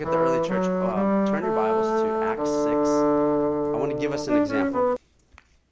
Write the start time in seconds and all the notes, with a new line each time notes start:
0.04 E3
0.47 F#3
0.94 G3
1.40 A3
2.36 D3
4.27 D4
4.47 C#4
4.72 B3